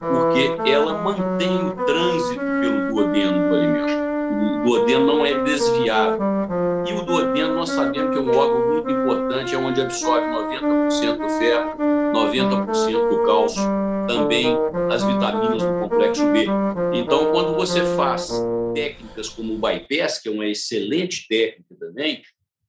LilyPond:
\new Staff \with { instrumentName = "bassoon" } { \time 4/4 \tempo 4 = 102 e4 a8 gis8 fis4 b4 | cis'4 d'2. | ais4 c'8 ais8 a8 g8 f4 | c'4 cis'8 c'8 ais4 c'4 |
f'4 dis'4 d'4 dis'4 | d'4 g8 a8 ais4 g4 | d8 dis8 f8 g8 a8 f8 ais8 d'8 | g8 f8 dis4 f4 ais,4 | }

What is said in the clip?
Porque ela mantém o trânsito pelo duodeno do alimento. O duodeno não é desviado. E o duodeno, nós sabemos que é um órgão muito importante, é onde absorve 90% do ferro, 90% do cálcio, também as vitaminas do complexo B. Então, quando você faz técnicas como o bypass, que é uma excelente técnica também,